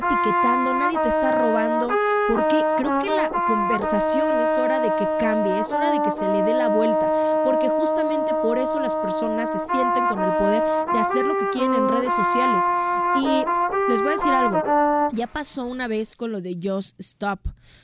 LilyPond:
\new Staff \with { instrumentName = "trombone" } { \time 4/4 \tempo 4 = 127 f'2 dis'2 | gis'4 dis'4 cis'8 dis'8 f'4 | dis'1 | d'4 dis'2.~ |
dis'1~ | dis'8 f'4 dis'4. f'8 g'8~ | g'8 c'4 f'2~ f'8 | dis'8 f'8 g'4 f'8. dis'16 d'4 | }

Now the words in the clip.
etiquetando, nadie te está robando. Porque creo que la conversación es hora de que cambie, es hora de que se le dé la vuelta. Porque justamente por eso las personas se sienten con el poder de hacer lo que quieren en redes sociales. Y les voy a decir algo. Ya pasó una vez con lo de Just Stop